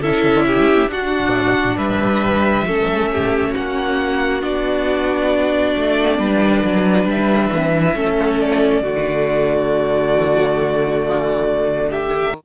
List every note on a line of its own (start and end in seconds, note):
0.00 0.87 C#4
0.00 0.90 E4
0.00 0.44 A4
0.00 0.90 E5
0.46 0.90 G4
0.87 1.76 D4
0.87 2.66 D4
0.87 1.77 F#4
0.87 1.77 F#5
1.77 2.65 G3
1.77 2.65 B4
1.77 3.53 E5
2.65 3.53 A3
2.65 4.41 C#4
2.65 3.11 A4
3.11 3.49 G4
3.49 6.14 F#4
3.49 4.42 F#5
3.56 4.42 A#3
4.41 5.75 B3
4.41 7.94 D4
4.41 7.07 D5
5.76 6.18 A3
6.18 6.62 G3
6.18 7.95 B4
6.63 7.05 F#3
7.05 7.49 G3
7.05 8.40 E5
7.51 7.94 E3
7.94 8.81 A3
7.94 8.83 C#4
7.94 8.82 A4
8.40 11.91 D5
8.81 12.33 D3
8.81 12.34 A3
8.81 11.90 F#4
11.90 12.34 G4
11.90 12.34 E5